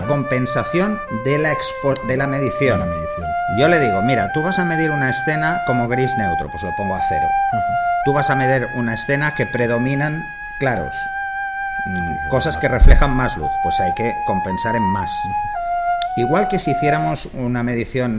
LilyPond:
\new Staff \with { instrumentName = "flute" } { \time 4/4 \tempo 4 = 112 d''2 c''2 | d''2 f''2 | g''2 f''4 g''4 | gis''4 g''4 f''4 g''4 |
gis''1 | g''1 | gis''4 g''4 gis''4 ais''4 | gis''4 f''4 fis''4 f''4 | }